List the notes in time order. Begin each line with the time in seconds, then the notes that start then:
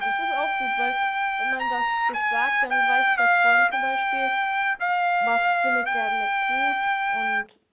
0.00 G5
1.59 A#5
2.13 G#5
2.69 G5
3.17 F5
3.71 G5
4.79 F5
5.85 G5